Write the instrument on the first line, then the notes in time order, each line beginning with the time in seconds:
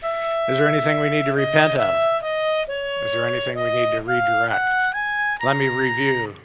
clarinet
0.02 E5
1.36 D#5
1.77 E5
2.21 D#5
2.67 C#5
3.55 D#5
4.06 F5
4.49 F#5
4.93 G#5
5.39 A#5